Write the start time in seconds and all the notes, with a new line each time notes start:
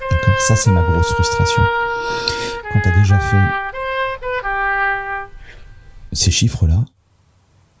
0.00 C5
0.65 A#4
2.63 G#4
3.08 G4
3.73 C5
4.22 B4
4.42 G4